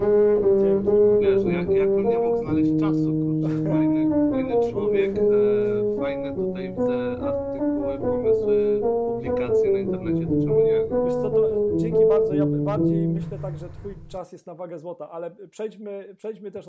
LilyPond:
\new Staff \with { instrumentName = "tuba" } { \time 4/4 \tempo 4 = 146 gis4 g4 gis4 g8 f8 | g4 ais4 dis2~ | dis4 dis'4 d'8 c'8 ais8 gis8 | g8 gis2 cis'4 fis8~ |
fis8 b4 cis'4 d'8 cis'8 b8 | a8 gis4 ais4 b8 a8 g8 | fis8 e8 d8 a4 b4 a8 | gis8 e8 a4 d4 e4 | }